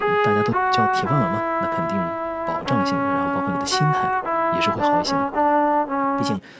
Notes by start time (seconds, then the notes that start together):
0.00 G#4
0.53 F#4
1.05 E4
2.66 C#4
3.70 F#4
4.24 E4
4.78 D4
5.05 C#4
5.34 D4
5.87 C#4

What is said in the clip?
大家都叫铁饭碗嘛，那肯定保障性，然后包括你的心态也是会好一些的。毕竟